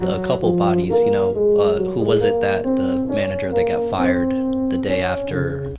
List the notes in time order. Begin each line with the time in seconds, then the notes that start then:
0.00 F#3
0.42 F3
0.90 A#3
1.34 G#3
1.77 F#3
1.99 G#3
2.20 A#3
2.64 C4
3.08 C#4
3.52 A#3
3.97 C4
4.87 C#4
5.31 C#3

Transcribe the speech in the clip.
a couple bodies. You know, uh, who was it that the manager that got fired the day after